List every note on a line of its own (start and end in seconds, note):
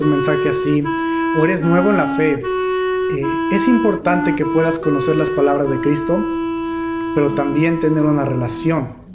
0.00 0.78 F#4
0.82 1.58 E4
1.58 2.38 C#4
2.40 3.19 F#4
3.19 3.99 E4
4.02 4.39 D4
4.39 4.79 E4
4.79 5.59 F#4
5.61 8.80 E4